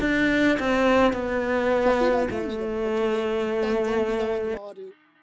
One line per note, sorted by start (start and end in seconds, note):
0.00 0.58 D4
0.59 1.12 C4
1.12 2.28 B3
2.30 4.57 A3